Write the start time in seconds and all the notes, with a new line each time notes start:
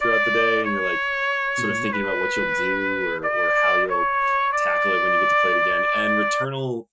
0.00 D5
0.64 C#5
1.92 B4
3.22 D5
3.89 C#5
4.52 D5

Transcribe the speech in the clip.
throughout the day, and you're like sort Mhm. of thinking about what you'll do or or how you'll tackle it when you get to play it again. And Returnal